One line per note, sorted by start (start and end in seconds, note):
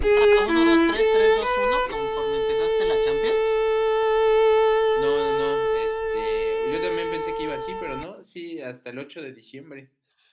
0.02 0.48 G#4
0.48 0.95 E4
0.96 1.42 A4
1.42 1.89 B4
1.91 8.03 A4